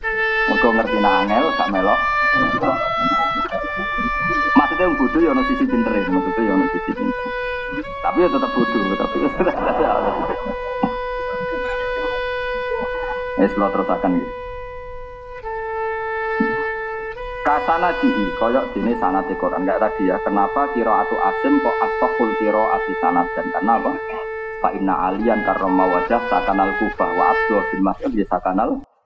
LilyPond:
\new Staff \with { instrumentName = "oboe" } { \time 4/4 \tempo 4 = 69 a'4 b'8 cis''8 d''4 e''4 | d''2 cis''8 b'8 a'4 | b'4 cis''2 b'4~ | b'1~ |
b'4.~ b'16 a'2 b'16~ | b'4.~ b'16 a'2~ a'16~ | a'1~ | a'4 gis'8 a'8 b'8 gis'8 a'4 | }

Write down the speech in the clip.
Mergo ngerti nak angel gak melok. Maksudnya yang bodoh ya ono sisi pinter ya, maksudnya ya ono sisi pinter. Tapi ya tetap bodoh, tapi Ya, kalau terus akan gitu. Kasana dihi, koyok dini sanat Quran. Enggak tadi ya, kenapa kiro atu asim kok asokul kiro ati sanat dan karena apa? Fa inna alian karoma wajah sakanal kufah wa abdu bin mas'ud ya sakanal